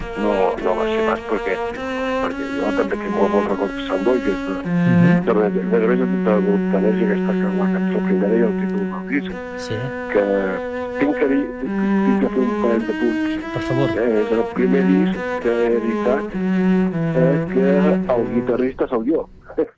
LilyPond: \new Staff \with { instrumentName = "cello" } { \time 4/4 \tempo 4 = 103 ais4 a4 ais4 c'4 | cis'4 gis4 cis'2 | f4 fis2.~ | fis1 |
b1 | g4 gis4 dis'4 e'4 | ais4 fis4 b8 ais8 gis4 | fis4 e4 fis4 b,4 | }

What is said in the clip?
No, no va ser pas perquè perquè jo també tinc molt bon record de Sant Boi, que és de, Mm -hmm. de, de, de, de, de, i aquesta, la cançó primera i el títol del disc, Sí, que tinc que, dir, tinc que fer un parell de punts. per favor. Eh, és el primer disc que he editat eh, que el guitarrista sóc jo.